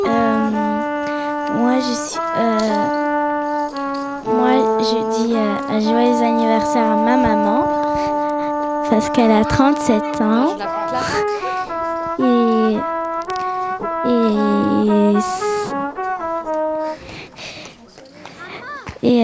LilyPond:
\new Staff \with { instrumentName = "trombone" } { \time 4/4 \tempo 4 = 113 cis'4 d'2. | e'4 d'2 cis'4 | a2 cis'4 d'4~ | d'1~ |
d'1 | e'4 gis'8 fis'8 e'4 fis'4 | e'4 fis'4 e'4 cis'4 | dis'8 fis'8 gis'8 cis'8 fis'8 e'8 dis'4 | }